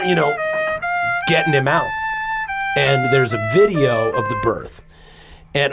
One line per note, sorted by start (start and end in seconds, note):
0.00 0.21 G5
0.21 0.37 F5
0.37 0.78 D#5
0.81 1.21 F5
1.21 1.63 G5
1.66 2.47 A5
2.47 2.86 G5
2.86 3.27 F5
3.29 3.71 E5
3.74 4.12 D5
4.12 4.54 C5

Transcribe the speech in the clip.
you know, getting him out. And there's a video of the birth. And